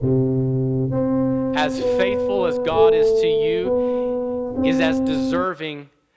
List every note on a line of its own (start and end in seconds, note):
0.01 0.90 C3
0.90 1.80 C4
1.80 2.71 B3
2.74 3.64 A3
3.64 4.55 B3
4.56 5.44 C4